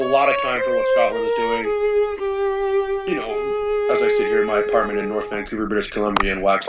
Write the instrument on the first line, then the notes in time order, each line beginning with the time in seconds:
violin
0.00 C#5
0.57 C5
1.11 A#4
1.64 G#4
2.18 G4
3.28 G#4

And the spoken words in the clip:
lot of time for what Scotland is doing. You know, as I sit here in my apartment in North Vancouver, British Columbia, and wax